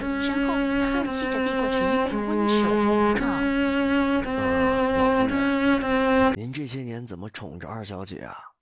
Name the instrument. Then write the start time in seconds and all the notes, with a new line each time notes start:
cello
0.00 C#4
1.05 C4
2.11 G#3
3.18 C#4
4.24 C4
5.29 C#4
5.81 C4